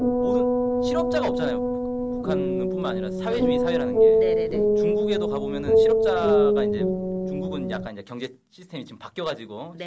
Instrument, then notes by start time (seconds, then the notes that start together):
tuba
0.00 B3
2.24 F#3
3.39 B3
3.93 A3
4.52 G#3
5.66 A3
6.21 G#3
6.77 F#3